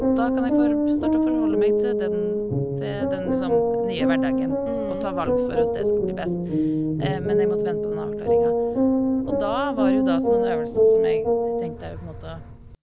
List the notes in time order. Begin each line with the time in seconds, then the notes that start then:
0.00 C4
0.49 D4
1.02 D#4
1.50 G#3
2.50 C#3
2.99 C#4
3.27 C4
3.48 A#3
3.99 C4
4.49 C#4
5.26 B3
5.54 A#3
5.78 G#3
5.99 F#3
6.24 F3
6.49 D#3
6.99 C#3
7.24 G#3
8.25 A#3
8.75 C4
9.28 C#4
9.76 C4
10.23 A#3
10.75 A3
11.24 A#3